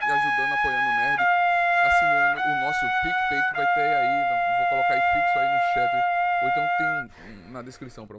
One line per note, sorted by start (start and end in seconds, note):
0.00 1.18 G#5
1.18 2.35 F5
2.36 3.53 F#5
3.54 7.07 F5